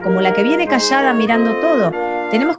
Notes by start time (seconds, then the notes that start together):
0.00 G3 A#3 D#4 A#4
0.63 G#3 C5
0.97 A#3 C#5
1.26 A3 C4 F4 D#5
1.90 A#3 D4 F5